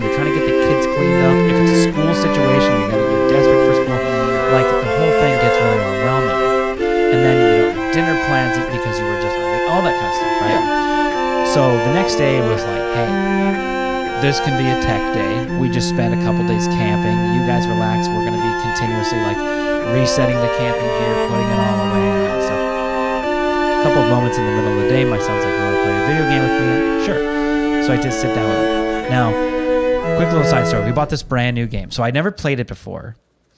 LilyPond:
<<
  \new Staff \with { instrumentName = "violin" } { \time 4/4 \tempo 4 = 62 c''2 d''4 c''4 | e''4 f''4 e''4 f''4 | g''4 a''2.~ | a''4 g''2. |
a''1~ | a''4 ais''2 a''4~ | a''2 g''2 | fis''2. e''4 | }
  \new Staff \with { instrumentName = "violin" } { \time 4/4 g'4 a'4 b'4 g'4 | c''2. a'4 | c''2. d''4~ | d''2 c''2~ |
c''1 | d''2 dis''2 | d''4 b'2 a'4~ | a'4 cis''4 b'2 | }
  \new Staff \with { instrumentName = "viola" } { \time 4/4 e'4 f'8 e'8 d'4 e'4 | g'4 a'4 g'4 f'4 | e'4 f'2.~ | f'2. e'4 |
f'1~ | f'4 g'2. | f'4 fis'4 g'4 e'4 | d'4 e'4 dis'4 gis'4 | }
  \new Staff \with { instrumentName = "cello" } { \time 4/4 c'4 f4 g4 c4 | c'8 b8 a8 b8 c'4 d'4 | e'4 f'4. e'8 d'8 c'8 | ais8 a8 ais8 g8 c'8 ais8 c'4 |
f2. f'8 e'8 | d'8 c'8 ais8 a8 g4 c'4 | d'4 dis'4 e'4 cis'4 | d'4 a4 b4 e4 | }
>>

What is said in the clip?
You're trying to get the kids cleaned up. If it's a school situation, you got you're desperate for school. Mm-hmm. Like the whole thing gets really overwhelming, and then you don't have dinner plans because you were just on all that kind of stuff, right? Yeah. So the next day was like, hey, this can be a tech day. We just spent a couple days camping. You guys relax. We're going to be continuously like resetting the camping gear, putting it all away, and all that stuff. A couple of moments in the middle of the day, my son's like, You want to play a video game with me? I'm like, Sure. So I just sit down with him. Now, quick little side story. We bought this brand new game. So I never played it before.